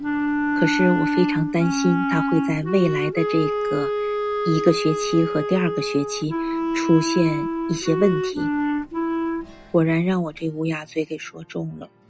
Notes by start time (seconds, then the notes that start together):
0.00 D4
1.55 C#4
2.62 F#4
3.12 G#4
6.28 E4
7.81 F#4
8.32 D4
8.91 E4